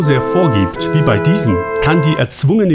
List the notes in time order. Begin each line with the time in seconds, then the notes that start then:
0.00 A3 C4 E4 A4
0.73 E3 E4 G#4 B4
1.47 A3 A4 C5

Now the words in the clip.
sehr vorgibt, wie bei diesem, kann die erzwungene